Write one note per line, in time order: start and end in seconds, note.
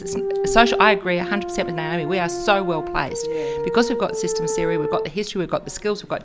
0.00 1.02 G4
1.02 3.05 F4
3.07 4.06 A#4
4.06 5.08 A4